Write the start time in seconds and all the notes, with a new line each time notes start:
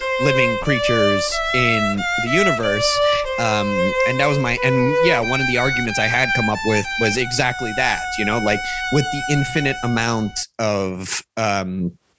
0.00 C5
0.64 D5
1.31 E5
1.97 F5
2.26 E5
2.62 D5
3.24 C5
4.56 B4
5.22 G5
5.54 F#5
5.88 G5
6.54 A5
6.84 G5
7.19 F#5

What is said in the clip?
living creatures in the universe um and that was my and yeah one of the arguments i had come up with was exactly that you know like with the infinite amount of um